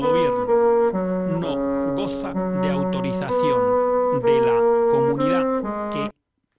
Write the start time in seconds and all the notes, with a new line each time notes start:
0.00 B3
0.46 A#3
0.92 F#3
1.40 C#3
2.33 F#3
3.26 B3
4.21 A#3
5.16 C4
5.62 G#3